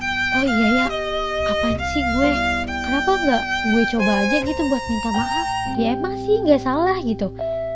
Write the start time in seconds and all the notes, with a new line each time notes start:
0.00 G5
0.47 F5
0.89 D#5
1.78 F5
2.67 G5
3.99 G#5
4.46 A#5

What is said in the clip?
oh iya ya apaan sih gue? Kenapa nggak gue coba aja gitu buat minta maaf? Ya emang sih nggak salah gitu.